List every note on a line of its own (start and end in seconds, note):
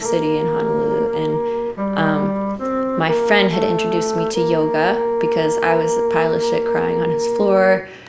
0.00 1.74 A#3
1.76 2.58 G3
2.58 3.02 C4
3.07 3.50 A#3
3.50 4.33 A3
4.33 7.81 A#3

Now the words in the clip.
city in Honolulu. And um, my friend had introduced me to yoga because I was a pile of shit crying on his floor.